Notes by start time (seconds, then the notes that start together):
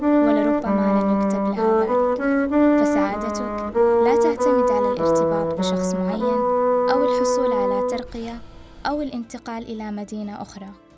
0.00 D4
0.65 G3
1.55 A3
1.86 B3
2.17 C#4
2.50 D4
3.10 G#3
3.73 A#3
4.36 B3
4.96 E3
5.56 F#3
6.18 B3